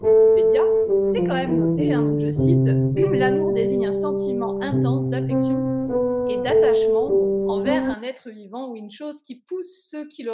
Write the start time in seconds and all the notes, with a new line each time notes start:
0.02 A3
0.88 G3
1.17 F3
1.47 E3
1.76 D3
2.37 C3
2.94 G3
4.71 C3
5.29 C4
5.89 B3
6.48 A3
7.08 G3
7.64 C4